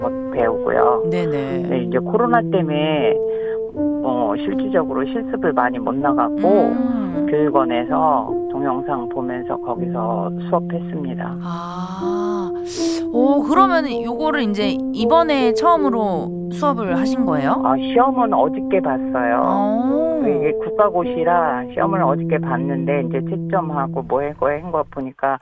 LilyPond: \new Staff \with { instrumentName = "tuba" } { \time 4/4 \tempo 4 = 80 c'8 b8 a4 f4 e4 | a4 d'4 c'2 | d'4 c'8 d'8 e'8 c'8 f'4~ | f'4 f2. |
f'4 e'8 d'8 c'8 ais4 c'8 | ais8 a8 g8 f4 c'4.~ | c'2~ c'8 b8 a4 | b4 e2. | }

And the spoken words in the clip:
것 배우고요. 네네. 네, 이제 코로나 때문에 어 실질적으로 실습을 많이 못 나갔고 음. 교육원에서 동영상 보면서 거기서 수업했습니다. 아. 오, 그러면은 요거를 이제 이번에 처음으로 수업을 하신 거예요? 아 시험은 어저께 봤어요. 오. 이게 국가고시라 시험을 어저께 봤는데 이제 채점하고 뭐 했고 한거 보니까